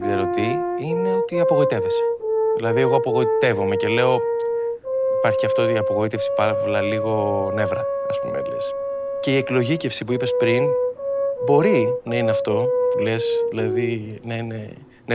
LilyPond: \new Staff \with { instrumentName = "horn" } { \time 4/4 \tempo 4 = 137 f'2 ais'4 c''4 | ais'4 a'4 ais'4 a'4 | ais'2. c''4~ | c''2 cis''2~ |
cis''1~ | cis''2. b'4~ | b'4 cis''4 b'4. cis''8~ | cis''8 b'4. ais'4 fis'4 | }